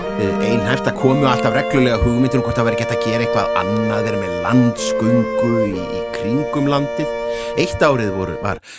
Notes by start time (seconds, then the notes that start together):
0.00 G3 A#3 A#4 D#5
0.95 A3 F4 C5 F5
1.92 A#3 A#4 D5
4.76 A3 C5
5.71 A#3 A#4 D5